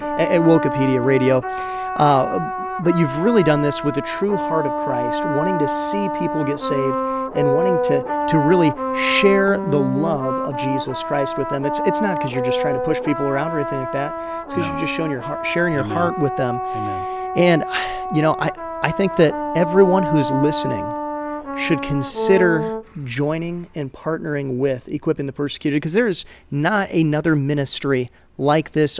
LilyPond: \new Staff \with { instrumentName = "trombone" } { \time 4/4 \tempo 4 = 84 d'2 fis'2 | e'2 d'2~ | d'4~ d'16 c'4 b4 d'8.~ | d'16 c'4 g4 c'8 d'8 e'8.~ |
e'16 d'4 b4 e'4.~ e'16~ | e'16 cis'4 e'4 fis'4.~ fis'16~ | fis'2 e'4 d'4~ | d'2 cis'4 a4 | }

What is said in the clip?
at, at Wokepedia Radio. Uh, but you've really done this with the true heart of Christ, wanting to see people get saved and wanting to to really share the love of Jesus Christ with them. It's it's not because you're just trying to push people around or anything like that. It's because No. you're just showing your heart, sharing your Amen. heart with them. Amen. And you know, I I think that everyone who's listening should consider joining and partnering with equipping the persecuted because there is not another ministry like this